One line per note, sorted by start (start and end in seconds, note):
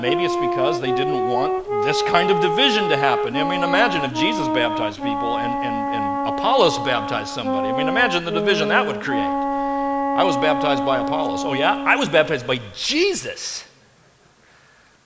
0.00 0.79 F4
0.79 1.61 F#4
1.65 3.28 G#4
3.28 4.09 C#4
4.09 4.92 D#4
4.94 7.39 C#4
7.39 8.21 C4
8.22 9.03 G#3
9.03 12.32 C#4